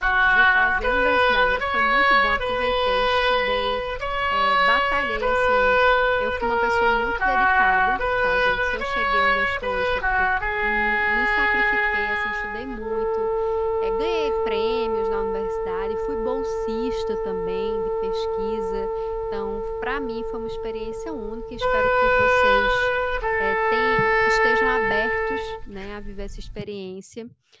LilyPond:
\new Staff \with { instrumentName = "oboe" } { \time 4/4 \tempo 4 = 75 fis'4 b'4 cis''4 b'4~ | b'4 cis''4. b'4. | ais'4 fis'4 b'4 cis''4 | b'8 fis'8 gis'2. |
a'1~ | a'1~ | a'2. b'4~ | b'4 a'2. | }